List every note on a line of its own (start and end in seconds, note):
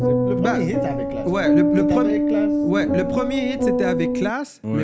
0.00 0.71 B3
0.72 1.43 C#4
1.43 2.86 D4
2.87 3.59 C#4
3.59 4.30 B3